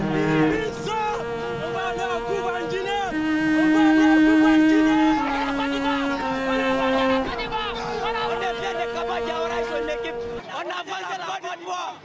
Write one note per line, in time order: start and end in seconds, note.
0.00 0.52 D#3
0.55 3.11 A#3
3.11 5.16 D#4
5.16 6.19 C#4
6.21 7.24 C4
7.27 10.38 A#3